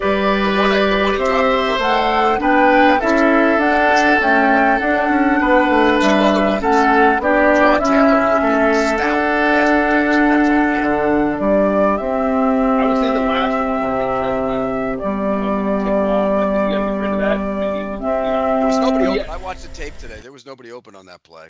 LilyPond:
<<
  \new Staff \with { instrumentName = "flute" } { \time 4/4 \tempo 4 = 100 d''2 e''4 fis''4 | g''4 e''4 fis''4 g''4 | fis''2 e''4 fis''4 | d''4 e''2 fis''4~ |
fis''2. d''4 | e''1~ | e''4 d''2.~ | d''2 e''2 | }
  \new Staff \with { instrumentName = "oboe" } { \time 4/4 b'2 c''2 | b'4 a'2.~ | a'4 b'2 a'4 | g'4 e'4 a'2~ |
a'2. g'4~ | g'1~ | g'1~ | g'1 | }
  \new Staff \with { instrumentName = "clarinet" } { \time 4/4 g'2. a'4 | d'4 e'4 d'4 a4 | d'2. cis'4 | d'4 cis'2 d'4~ |
d'1 | c'1~ | c'4 b2.~ | b2 c'2 | }
  \new Staff \with { instrumentName = "bassoon" } { \time 4/4 g2 c'4 a4 | b4 cis'4 d'4 cis'4 | d'8 cis'8 b8 a8 g4 a4 | b4 cis'4 a4 d'4~ |
d'2 d4 g4 | c'2. c4~ | c4 g2.~ | g2 c'2 | }
>>